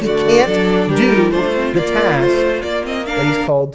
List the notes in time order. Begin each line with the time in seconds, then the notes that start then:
0.00 D3 A3 F#4 D5
0.45 F#3 D4 A4
0.87 G3 G4 A#4
1.08 D#4
1.30 A3 D4 F4 C5
1.53 C4
1.76 A#3 D5
2.17 F3 A3 C5
2.62 A#3 D5
2.83 C4 D#5
3.05 D4 A#4 F5